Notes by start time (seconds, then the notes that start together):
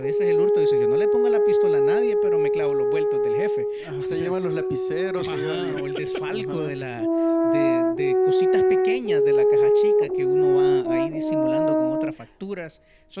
0.00 G#4
3.87 F#4
6.97 E4
7.95 F#4
9.04 G#4
10.08 F#4
10.84 E4
11.12 D#4